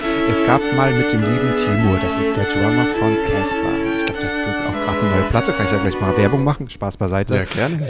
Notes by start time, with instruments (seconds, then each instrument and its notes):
0.00 cello C#4, viola E4, violin A4 E5
0.58 cello D4, viola D4, violin F#5
1.20 viola B3, violin G#4 E5
1.77 cello A3, viola C#4, violin A4
2.35 cello D4, viola D4, violin F#5
2.93 cello C#4, viola E4, violin A5
3.28 viola D4
3.52 viola E4
3.84 violin G5
4.14 cello D4, viola D4, violin F#5
4.72 cello G#3, violin B4 E5
5.30 cello A#3, viola C#4, violin C#5 F#5
5.88 cello B3, viola D4, violin F#4 B4